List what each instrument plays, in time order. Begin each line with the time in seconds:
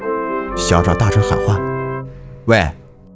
0.00 tuba A3, trombone C4, horn E4, trumpet C5
0.28 tuba G3
0.50 tuba F3, horn A4, trumpet D5
1.04 tuba G3, trombone B3, horn G4
1.53 tuba C3, trombone E4, trumpet C5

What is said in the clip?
小赵大声喊话：“喂，